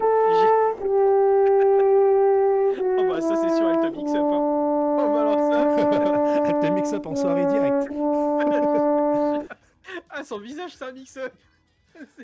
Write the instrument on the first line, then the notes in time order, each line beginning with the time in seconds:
horn
0.00 A4
0.80 G4
2.77 F#4
3.13 E4
3.95 D4
7.08 C#4
7.88 D4